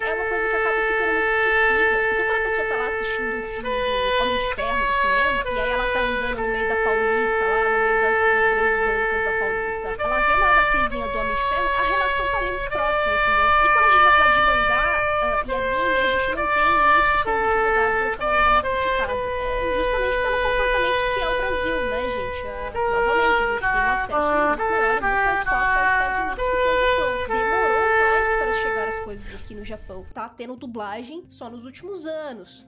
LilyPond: \new Staff \with { instrumentName = "oboe" } { \time 4/4 \tempo 4 = 66 a'1 | b'4 cis''4 b'4 a'4~ | a'2. d''4 | cis''2 d''2~ |
d''4 c''4 d''4 a'4 | d''8 c''8 b'2.~ | b'4 ais'4 fis'8 d'8 a'8 g'8 | fis'4 b'4 a'2 | }